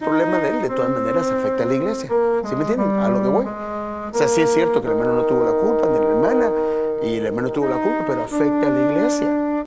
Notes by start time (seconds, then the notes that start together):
0.00 D#4
0.67 C4
2.08 A#3
2.42 G#3
2.76 G3
3.43 G#3
4.12 A#3
4.83 D#3
7.60 D#4
8.29 D4